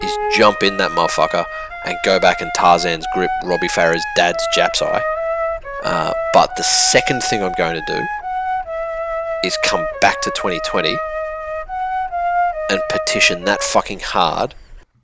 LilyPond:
\new Staff \with { instrumentName = "flute" } { \time 4/4 \tempo 4 = 139 gis'4 dis''2. | f''2. fis''4 | gis''2 e''4 dis''4 | e''4 cis''8 dis''8 e''4 fis''4~ |
fis''2 gis''4 fis''4 | e''2 dis''4 cis''4 | dis''2. fis''4 | f''4 dis''2 cis''4 | }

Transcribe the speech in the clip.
is jump in that motherfucker and go back and Tarzan's grip Robbie Farah's dad's Jap's eye. Uh, but the second thing I'm going to do is come back to 2020 and petition that fucking hard